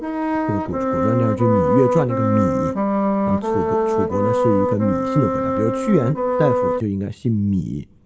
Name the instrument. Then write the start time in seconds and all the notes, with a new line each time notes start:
bassoon
0.00 D#4
0.72 C4
1.37 B3
2.08 C4
2.74 G3
3.41 A3
4.08 B3
4.78 C4
6.14 B3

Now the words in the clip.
这个古古装电视剧《芈月传》那个芈啊，楚国楚国呢是一个芈姓的国家，比如屈原大夫就应该姓芈，